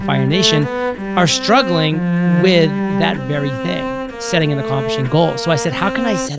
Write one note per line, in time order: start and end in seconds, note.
0.00 0.31 G3
0.31 0.62 A3
0.62 0.94 B3
0.97 1.27 G3
1.27 1.90 C4
1.91 2.51 F3
2.51 3.14 G3
3.16 4.09 C4
4.09 4.41 A#3
4.42 5.05 A3
5.07 5.69 A#3
5.69 6.29 C4